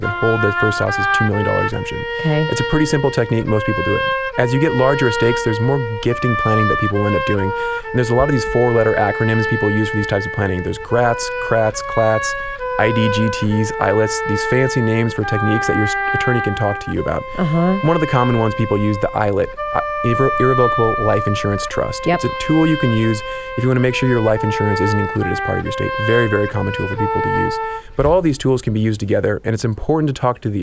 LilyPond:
\new Staff \with { instrumentName = "oboe" } { \time 4/4 \tempo 4 = 69 f'4 g'8 a'8 ais'2 | c''4 ais'2 d''4 | c''8 ais'8 a'2.~ | a'8 b'4 cis''4 b'4 a'8~ |
a'4. g'2 c''8~ | c''2~ c''8 d''4.~ | d''4 c''2~ c''8 b'8 | a'4 g'8 c''4 b'8 a'4 | }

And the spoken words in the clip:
can hold the first spouse's $2 million exemption. Okay. It's a pretty simple technique. Most people do it. As you get larger estates, there's more gifting planning that people will end up doing. And there's a lot of these four letter acronyms people use for these types of planning. There's GRATs, CRATs, CLATs, IDGTs, ILITs, these fancy names for techniques that your attorney can talk to you about. Uh-huh. One of the common ones people use, the ILIT, Irre- Irrevocable Life Insurance Trust. Yep. It's a tool you can use if you want to make sure your life insurance isn't included as part of your estate. Very, very common tool for people to use. But all these tools can be used together, and it's important to talk to the